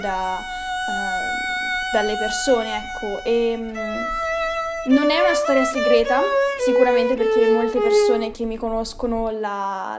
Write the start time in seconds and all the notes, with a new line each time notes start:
0.00 F#5
3.74 E5
4.90 D5
5.45 E5
5.74 D5
6.04 C#5
6.58 B4
7.17 A4
7.74 G#4